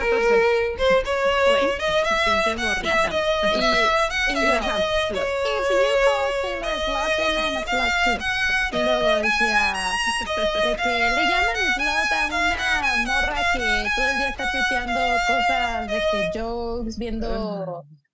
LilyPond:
\new Staff \with { instrumentName = "violin" } { \time 4/4 \tempo 4 = 117 ais'4. c''8 cis''4. dis''8 | e''4 fis''8 e''8 dis''4 e''4 | fis''8 e''8 dis''4 cis''2~ | cis''4 dis''2 f''4 |
fis''4 dis''4 gis''4 ais''4 | dis''4 f''4. fis''8 gis''4 | f''8 fis''8 gis''8 fis''8 f''8 fis''8 gis''4 | fis''4 f''2 dis''4 | }